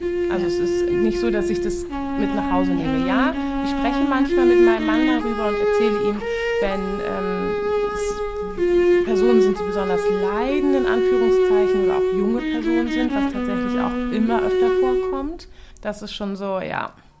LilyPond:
\new Staff \with { instrumentName = "viola" } { \time 4/4 \tempo 4 = 126 f'1 | cis'2 c'4 cis'4~ | cis'4 f'4 dis'4 gis'4~ | gis'4 ais'4 gis'2~ |
gis'2 f'4 fis'4 | gis'2 fis'2~ | fis'2 dis'8 e'8 dis'8 cis'8 | b2 fis'2 | }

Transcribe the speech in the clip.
Also Ja. es ist nicht so, dass ich das mit nach Hause nehme. Ja, ich spreche manchmal mit meinem Mann darüber und erzähle ihm, wenn ähm, es Personen sind, die besonders leiden, in Anführungszeichen, oder auch junge Personen sind, was tatsächlich auch immer öfter vorkommt. Das ist schon so, ja.